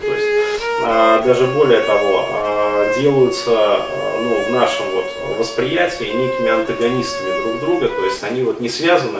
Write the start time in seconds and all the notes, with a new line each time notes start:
0.01 G#4
0.58 A#4
0.91 C5
1.21 C#5
2.45 C5
3.03 C#5
6.07 C5
6.65 C#5
7.87 B4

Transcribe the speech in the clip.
То есть даже более того, делаются ну, в нашем вот восприятии некими антагонистами друг друга, то есть они вот не связаны,